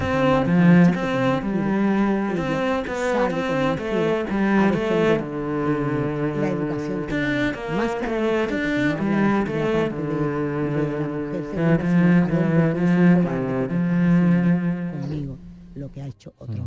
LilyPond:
\new Staff \with { instrumentName = "cello" } { \time 4/4 \tempo 4 = 127 c'4 f4 c'4 g4~ | g4 c'4 b4 c'4 | a4 g4 a4 d4~ | d2. d'4 |
ais4 a4 d'4 g4 | a4 d2.~ | d8 e8 f4 e4 f4 | c4 f2. | }